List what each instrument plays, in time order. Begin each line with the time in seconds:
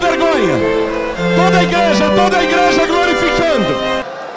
0.00 cello C4, viola E4, violin G4 C5
0.29 cello B3
0.58 cello A3, violin A4
0.88 violin B4
1.14 cello F3, viola A4, violin C5 F5
1.71 cello G3, viola G4, violin B4 D5
2.29 cello D#4, violin C5 G5
2.86 cello B3, violin D5 F5
3.45 cello C4, violin C5 D#5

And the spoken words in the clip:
vergonha. Toda a igreja, toda a igreja glorificando.